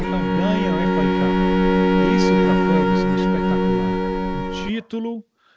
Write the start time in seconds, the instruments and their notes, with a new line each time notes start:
0.00 cello F#3, viola C#4, violin A#4